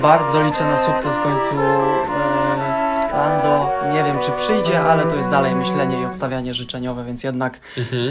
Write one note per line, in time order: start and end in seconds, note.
0.00 0.52 A#3
0.00 0.52 F4
0.00 0.51 D5
0.00 0.50 A#5
0.50 1.03 C4
0.50 1.02 C5
0.50 1.03 D#5
0.50 1.01 A5
1.02 1.29 D4
1.02 1.28 F4
1.02 1.55 D5
1.02 1.56 A#5
1.28 1.55 E4
1.28 1.54 G4
1.55 1.79 F4
1.55 1.80 A4
1.55 2.08 C5
1.55 2.07 A5
1.79 2.05 E4
1.79 2.05 G4
2.06 2.57 D4
2.06 2.58 F4
2.06 2.59 D5
2.06 2.56 A#5
2.56 3.08 C#4
2.56 3.60 E4
2.56 3.10 E5
2.56 3.08 A5
3.10 3.62 B3
3.10 3.60 D5
3.10 3.62 G5
3.60 4.13 A#3
3.60 4.63 F#4
3.60 4.11 C#5
3.60 4.13 F#5
4.11 4.63 B3
4.11 6.18 B4
4.11 4.65 D5
4.63 5.15 E3
4.63 5.14 G4
4.63 5.16 E5
5.15 6.19 F#3
5.15 6.18 F#4
5.15 6.22 C#5